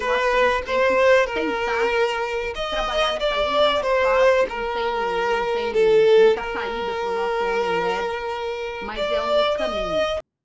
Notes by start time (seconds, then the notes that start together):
0.00 B4
0.66 C5
1.26 A#4
2.55 D#5
3.19 D5
3.82 C5
4.49 A#4
5.73 A4
6.37 A#4
8.95 D5
9.57 D#5